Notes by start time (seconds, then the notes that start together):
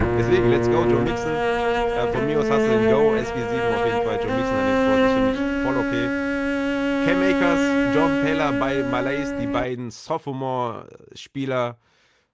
0.00 A#2
1.06 A#3
2.16 A3
3.22 A#3
4.29 C4
5.35 C#4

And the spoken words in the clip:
Deswegen, let's go, Joe Mixon. Äh, von mir aus hast du den Go, SG7 auf jeden Fall. Joe Mixon an dem Spot ist für mich voll okay. Cam Akers, Jonathan Taylor bei Malays, die beiden Sophomore-Spieler.